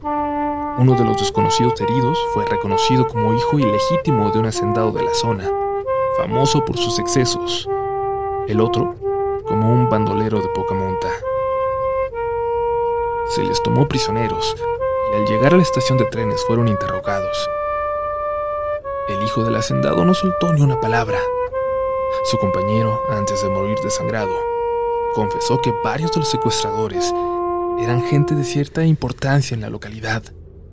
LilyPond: \new Staff \with { instrumentName = "saxophone" } { \time 4/4 \tempo 4 = 67 d'4 g'8 a'8 ais'4 a'8 ais'8 | c''8 a'8 f'8 ais'8 g'8 c''8 a'8 f'8~ | f'8 g'4 f'8 g'8 a'4 ais'8~ | ais'8 c''4 ais'2 a'8~ |
a'16 ais'16 c''4. b'8 cis''8 d''4~ | d''4 cis''4 d''4 a'8 b'8 | c''2. ais'4~ | ais'4 a'4 f'2 | }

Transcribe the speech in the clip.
Uno de los desconocidos heridos fue reconocido como hijo ilegítimo de un hacendado de la zona, famoso por sus excesos, el otro como un bandolero de poca monta. Se les tomó prisioneros y al llegar a la estación de trenes fueron interrogados. El hijo del hacendado no soltó ni una palabra. Su compañero, antes de morir desangrado, confesó que varios de los secuestradores eran gente de cierta importancia en la localidad,